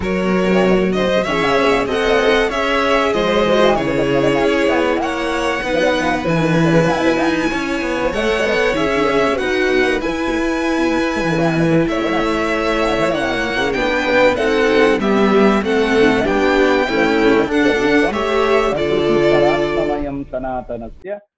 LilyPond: <<
  \new Staff \with { instrumentName = "violin" } { \time 4/4 \tempo 4 = 96 cis''4. dis''8 e''4 fis''4 | e''4 dis''4 cis''2 | fis''2 gis''2~ | gis''4 fis''4 e''4 fis''4 |
gis''2. e''4~ | e''4 fis''4 g''4 fis''4 | e''4 fis''4 g''2 | fis''4 e''4 d''2 | }
  \new Staff \with { instrumentName = "violin" } { \time 4/4 ais'4. c''8 cis''4 dis''4 | cis''4 c''4 gis'2 | cis''4 b'2. | cis''2. b'4~ |
b'2. cis''4~ | cis''2 b'4 a'4 | g'4 a'4 g'4 e'4 | d'4 cis''4 a'2 | }
  \new Staff \with { instrumentName = "viola" } { \time 4/4 fis'2 gis'4 a'4 | gis'4. fis'8 e'2~ | e'4 dis'4 e'2~ | e'4 a'4 gis'4 fis'4 |
e'1~ | e'2 d'4 dis'4 | b4 c'4 d'4 a4 | a'4 g'4 f'2 | }
  \new Staff \with { instrumentName = "cello" } { \time 4/4 fis2 cis'4 c'4 | cis'4 gis4 cis4 cis'8 b8 | ais4 b4 e4 e'8 dis'8 | cis'8 b8 a8 b8 cis'4 dis'4 |
e'2 e4 a4~ | a4 ais4 b4 c'4 | g4 a4 b4 cis'4 | d'4 a4 d2 | }
>>